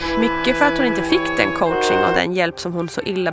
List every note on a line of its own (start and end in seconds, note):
0.00 1.67 E3
0.00 1.67 E4
0.00 1.07 B4
0.00 1.67 G#5
1.07 1.63 C#5
1.64 2.20 D#3
1.64 2.20 F#4
1.64 2.20 C5
1.64 2.20 F#5